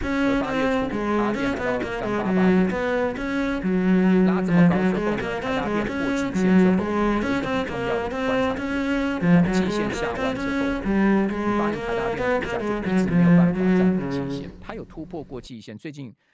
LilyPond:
\new Staff \with { instrumentName = "cello" } { \time 4/4 \tempo 4 = 133 cis'4 c'4 gis4 cis'8 b8 | ais8 gis8 fis4 b4 cis'4 | fis2 f8 fis8 gis8 ais8 | c'8 gis8 cis'4 fis4 gis4 |
cis'8 c'8 ais4 c'4 cis'4~ | cis'8 f8 fis8 gis8 ais8 c'8 cis'4 | g4 gis4 ais4 b8 ais8 | gis8 fis8 f4 fis4 cis4 | }